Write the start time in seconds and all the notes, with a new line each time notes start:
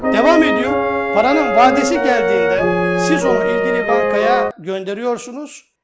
0.00 C4 D#4 G#4 D#5
0.63 C#4 F5
1.29 G#4 C#5
1.62 C4
1.92 A#3 A#4 F#5
2.57 F3 G#4 G#5
3.20 F#3 A#4 D#5
3.86 G#3 G#4 C5
4.19 F#4